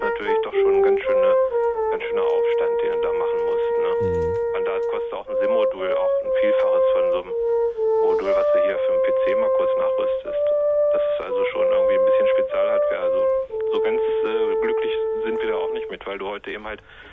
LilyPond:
\new Staff \with { instrumentName = "horn" } { \time 4/4 \tempo 4 = 120 ais'8 a'8 g'4 c''4 ais'8 a'8 | ais'1~ | ais'2~ ais'8 c''4 cis''8~ | cis''8 c''2 ais'4 a'8~ |
a'8 d''4 c''2~ c''8~ | c''8 d''2 b'8 c''4~ | c''4 d''4 c''4 a'4~ | a'1 | }